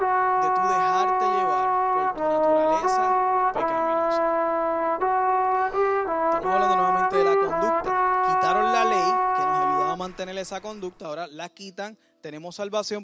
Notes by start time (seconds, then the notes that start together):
0.00 F#4
2.15 D#4
2.82 F#4
3.58 E4
5.00 F#4
5.73 G4
6.06 E4
6.43 F#4
7.12 G4
7.49 E4
7.85 F#4